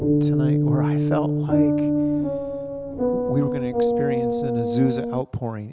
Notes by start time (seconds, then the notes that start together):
0.00 D3
1.49 D4
2.22 C#4
2.98 B3
3.72 A#3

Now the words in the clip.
tonight where I felt like we were going to experience an Azusa outpouring.